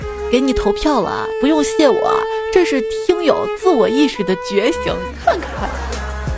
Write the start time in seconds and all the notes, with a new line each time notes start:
0.00 G#4
1.03 A4
3.08 G#4
3.60 A4
4.14 B4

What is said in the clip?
给你投票了，不用谢我，这是听友自我意识的觉醒。看看，